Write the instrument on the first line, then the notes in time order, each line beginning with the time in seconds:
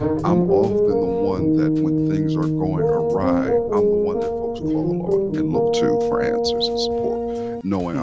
tuba
0.00 D#3
0.25 F3
0.47 G3
0.68 G#3
0.90 A#3
1.37 D#3
2.77 A#3
3.21 C4
3.47 A#3
3.68 G#3
4.13 A#3
4.59 D#3
4.82 F3
5.06 G3
5.29 D#3
5.53 A#3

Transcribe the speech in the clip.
I'm often the one that when things are going awry, I'm the one that folks call on and look to for answers and support, knowing Hmm.